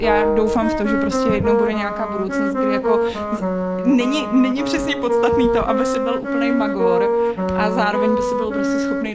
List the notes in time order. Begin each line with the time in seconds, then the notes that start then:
0.01 D#3
0.60 D#4
0.83 C#4
1.10 C4
1.43 A#3
1.70 G#3
2.27 C#4
2.53 C4
2.82 A#3
3.13 G#3
3.40 F#3
3.98 G#3
4.55 C#3
5.07 A#3
5.65 C4
6.22 C#4
6.77 A#3
7.36 F#3
7.90 B3
8.48 C#4